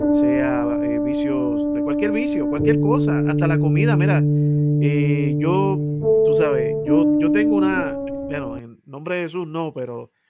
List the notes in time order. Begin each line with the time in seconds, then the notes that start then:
0.00 D4
2.58 D3
6.01 A3
6.85 D4
7.74 C#4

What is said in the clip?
sea eh, vicios de cualquier vicio, cualquier cosa, hasta la comida. Mira, eh, yo, tú sabes, yo, yo tengo una, bueno, en nombre de Jesús no, pero,